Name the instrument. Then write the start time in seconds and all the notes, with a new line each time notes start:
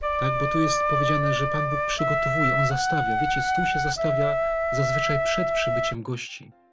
flute
0.01 D5
1.97 E5
2.70 F#5
3.96 E5